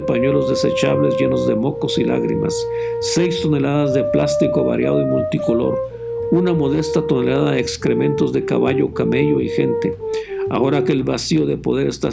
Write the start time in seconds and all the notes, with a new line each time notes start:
0.00 C5
1.66 A#4
3.71 D5
4.80 D#5
5.36 D5
5.62 C5
5.90 A#4
7.80 A4
8.34 G4
8.91 A4
9.43 A#4
9.99 A4
10.26 G4
10.52 F#4